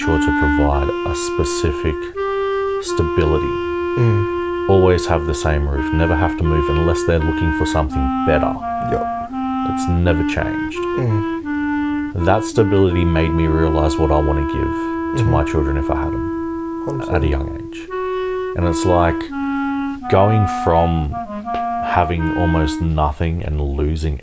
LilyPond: \new Staff \with { instrumentName = "clarinet" } { \time 4/4 \tempo 4 = 84 d'4 f'2 g'4 | f'1 | dis'4 f'4 dis'4 c'4 | ais4 c'4 d'8 dis'8 f'8 e'8 |
d'4 e'8 d'8 e'2~ | e'1~ | e'4 fis'4 e'4 cis'4 | b4. ais16 gis16 ais4 dis'4 | }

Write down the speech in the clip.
sure to provide a specific stability. Mm. Always have the same roof, never have to move unless they're looking for something better. Yep. It's never changed. Mm. That stability made me realize what I want to give to my children if I had them. 100%. at a young age. And it's like going from having almost nothing and losing